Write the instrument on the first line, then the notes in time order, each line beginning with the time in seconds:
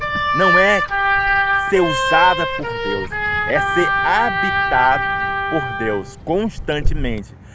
oboe
0.00 D5
0.88 G4
1.74 C5
2.62 A#4
3.10 G#4
3.53 G4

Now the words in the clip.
não é ser usada por Deus, é ser habitado por Deus constantemente.